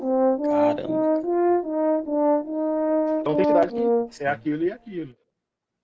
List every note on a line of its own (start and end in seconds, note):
0.00 0.38 C4
0.38 0.79 D4
0.84 1.22 D#4
1.22 1.63 F4
1.63 2.04 D#4
2.06 2.44 D4
2.44 3.26 D#4
3.28 3.69 D4
3.69 4.10 A#3